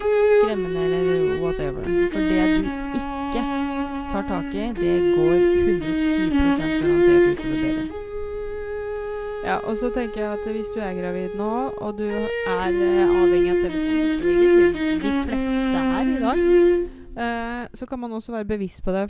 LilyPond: \new Staff \with { instrumentName = "viola" } { \time 4/4 \tempo 4 = 114 gis'4 fis'2~ fis'8 f'8 | dis'4 cis'2.~ | cis'4 f'2 dis'4 | cis'8 dis'8 f'4 dis'4 gis'4~ |
gis'1~ | gis'2. ais'4 | f'2 dis'4 f'4 | dis'8 cis'8 c'2 f'4 | }